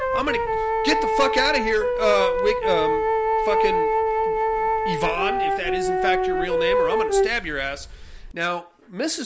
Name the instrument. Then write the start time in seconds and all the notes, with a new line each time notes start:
flute
0.00 C5
0.26 A#4
0.46 A4
1.79 B4
2.61 A4
5.16 G4
5.61 F#4
6.47 B4
6.88 A4
7.08 G4